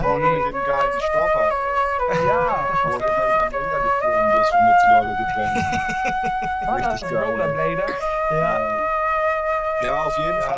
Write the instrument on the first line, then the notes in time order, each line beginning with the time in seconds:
flute
0.01 B4
0.52 C#5
1.00 D#5
1.50 C#5
1.98 B4
2.48 C#5
2.99 D#5
3.52 C#5
4.00 D#5
4.51 F5
5.00 F#5
7.01 C#5
8.00 D#5